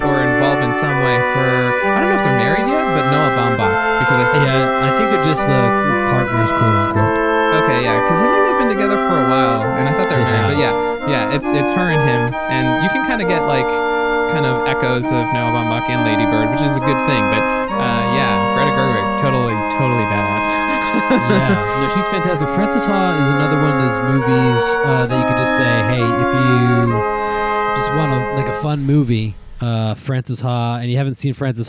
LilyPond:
<<
  \new Staff \with { instrumentName = "oboe" } { \time 4/4 \tempo 4 = 67 d''2. e''4 | f''4 e''4 d''4 e''8. c''16~ | c''8. d''4 e''4 f''4~ f''16~ | f''8. gis''4 g''4 f''4~ f''16~ |
f''8. g''2 gis''4 ais''16~ | ais''4.~ ais''16 gis''2~ gis''16 | dis''4 f''2 fis''4 | gis''4 f''4 dis''2 | }
  \new Staff \with { instrumentName = "trumpet" } { \time 4/4 a'4 b'2 c''4~ | c''2 b'4.~ b'16 a'16~ | a'8. g'2 a'4 ais'16~ | ais'1~ |
ais'2~ ais'8. c''4 cis''16~ | cis''4.~ cis''16 c''2~ c''16~ | c''4 cis''2. | dis''4 cis''4 c''2 | }
  \new Staff \with { instrumentName = "saxophone" } { \time 4/4 fis'2 g'2 | a'4 g'4. f'8 e'4~ | e'8. d'4 c'2 d'16~ | d'16 dis'8 f'8 d'8 dis'4 d'4~ d'16~ |
d'8. dis'2. ais16~ | ais4.~ ais16 dis'2~ dis'16 | gis'2. ais'4 | dis'4 f'8 fis'8 gis'2 | }
  \new Staff \with { instrumentName = "bassoon" } { \time 4/4 d'4 b4 g4 c'4 | a8 b8 c'4 g4 gis8. a16~ | a8. b4 c'4 a4 ais16~ | ais16 c'8 d'8 ais8 dis'4 ais4~ ais16~ |
ais8. dis'4 d'4 c'4 g16~ | g4.~ g16 gis2~ gis16~ | gis4 cis'4 c'4 ais4 | c'4 cis'4 gis2 | }
>>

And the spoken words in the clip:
or involve in some way her. I don't know if they're married yet, but Noah Baumbach because I think Yeah, I think they're just the partners, quote unquote. okay, yeah, because I think they've been together for a while, and I thought they were They married, but yeah, yeah, it's it's her and him, and you can kind of get like kind of echoes of Noah Baumbach and Lady Bird, which is a good thing. But uh, yeah, Greta Gerwig, totally, totally badass. yeah, no, she's fantastic. Frances Ha is another one of those movies uh, that you could just say, hey, if you just want a like a fun movie, uh, Frances Ha, and you haven't seen Frances